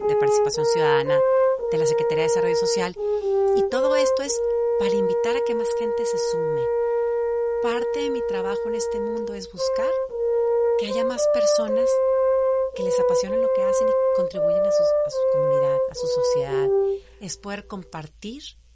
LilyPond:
\new Staff \with { instrumentName = "horn" } { \time 4/4 \tempo 4 = 113 gis'4 ais'4 c''4 ais'4~ | ais'4. gis'8 g'4 c''4 | ais'1~ | ais'1~ |
ais'2 c''4 ais'4~ | ais'8 c''8 d''4 c''2 | b'4 c''2 d''4~ | d''8 c''4. b'4 g'4 | }